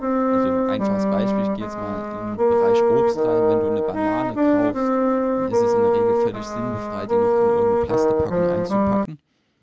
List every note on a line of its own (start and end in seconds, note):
0.00 0.78 C4
0.78 1.57 G3
1.59 2.37 G#3
2.37 3.14 A#3
3.14 3.93 D#3
3.93 4.32 D#4
4.35 4.73 D4
4.73 5.50 C4
5.50 6.29 A#3
6.33 7.07 G#3
7.07 7.86 A#3
7.87 8.26 D#3
8.29 8.68 F3
8.68 9.05 G3